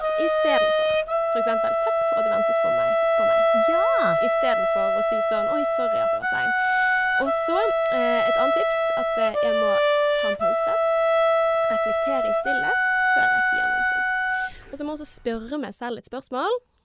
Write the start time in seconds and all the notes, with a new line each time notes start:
0.00 D#5
1.06 E5
6.21 F#5
7.25 E5
9.33 D5
10.39 E5
12.44 F#5